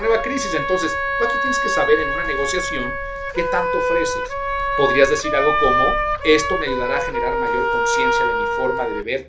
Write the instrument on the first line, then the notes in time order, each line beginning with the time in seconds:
oboe
0.00 C#5
3.34 B4
4.29 C#5
5.23 D5
6.19 C#5
6.65 B4
7.13 A#4